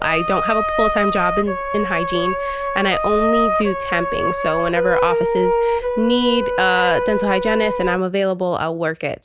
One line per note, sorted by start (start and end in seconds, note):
0.00 1.45 D#5
1.45 2.90 C#5
2.90 3.62 D#5
3.64 4.72 C#5
4.73 5.08 B4
5.08 5.80 A#4
5.81 7.97 B4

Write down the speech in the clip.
I don't have a full time job in, in hygiene and I only do temping. So whenever offices need a dental hygienist and I'm available, I'll work it.